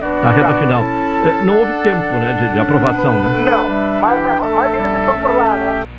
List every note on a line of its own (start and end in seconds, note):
0.00 0.74 B3
0.00 0.73 D4
0.00 0.72 F#4
0.00 0.72 D5
0.72 1.47 C#4
0.72 1.46 E4
0.72 2.92 A4
0.72 1.45 A5
1.46 5.12 D4
1.46 2.56 D4
1.46 3.68 F#5
2.56 2.93 C#4
2.93 3.29 B3
2.93 4.03 B4
3.29 3.66 A3
3.67 4.03 G3
3.67 4.02 E5
4.02 4.40 E3
4.02 4.41 G4
4.02 4.20 F#5
4.24 4.39 G5
4.39 4.77 A3
4.39 5.50 A4
4.39 5.85 E5
4.77 5.13 G3
5.12 5.85 A3
5.12 5.85 C#4
5.50 5.85 G4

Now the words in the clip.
na reta Tá. final. Eh, Não houve tempo né, de, de aprovação, né? Não, mas, mas eles estão por lá, né?